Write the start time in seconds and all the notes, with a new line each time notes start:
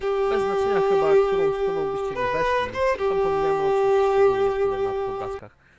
0.00 G4
2.15 B4
2.73 C5
2.98 G4